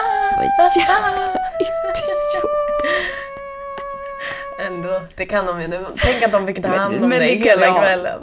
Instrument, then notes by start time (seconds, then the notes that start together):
flute
0.00 G5
0.99 F#5
1.52 E5
2.01 D5
3.06 C#5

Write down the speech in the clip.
Jag bara, jävla idiot. Ändå, det kan de ju nu. Tänk att de fick ta hand om Men- dig hela ja, kvällen.